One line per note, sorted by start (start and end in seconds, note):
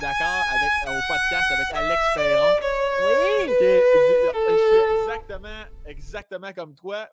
0.00 0.85 G#5
0.85 1.72 F#5
1.74 2.17 E5
2.17 2.60 D5
2.61 3.47 C#5
3.47 4.32 B4
4.32 5.19 A4